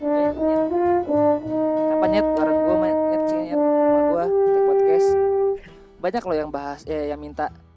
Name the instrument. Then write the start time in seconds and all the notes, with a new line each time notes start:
horn
0.00 D4
0.36 D#4
0.70 F4
1.07 D4
1.40 D#4
3.49 D4
4.20 G4